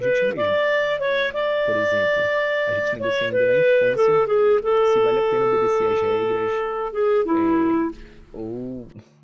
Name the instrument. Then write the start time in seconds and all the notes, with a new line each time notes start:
clarinet
0.00 B4
0.36 D5
0.99 C#5
1.33 D5
2.99 C#5
3.31 B4
3.96 A4
4.26 G#4
4.62 A4
6.93 G#4
7.25 E4